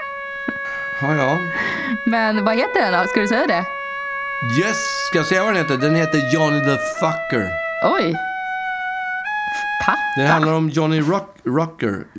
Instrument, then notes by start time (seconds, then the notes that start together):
trumpet
0.00 C#5
2.33 B4
3.47 C#5
5.78 D#5
6.94 E5
8.12 F#5
9.24 G#5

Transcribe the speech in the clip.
ja. ja. Men vad heter den då? Ska du säga det? Yes, ska jag säga vad den heter? Den heter Johnny the Fucker. Oj. Pappa. Det handlar om Johnny Rock, Rocker.